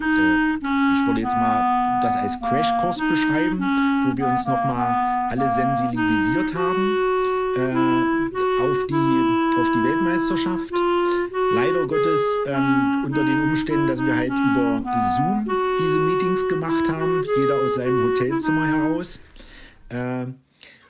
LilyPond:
\new Staff \with { instrumentName = "clarinet" } { \time 4/4 \tempo 4 = 101 dis'4 cis'4 b2 | ais4 dis'4 cis'4 b8 ais8 | b4 ais4 dis'4 fis'4~ | fis'4 e'4 fis'4 e'4~ |
e'2 f'4 fis'4 | gis'4 cis'4 dis'4 e'8 dis'8 | cis'4 b4 fis'2 | e'8 fis'8 gis'4 fis'8. e'16 dis'4 | }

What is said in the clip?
äh, ich würde jetzt mal das als Crashkurs beschreiben, wo wir uns nochmal alle sensibilisiert haben äh, auf, die, auf die Weltmeisterschaft leider Gottes ähm, unter den Umständen, dass wir halt über Zoom diese Meetings gemacht haben, jeder aus seinem Hotelzimmer heraus. Äh,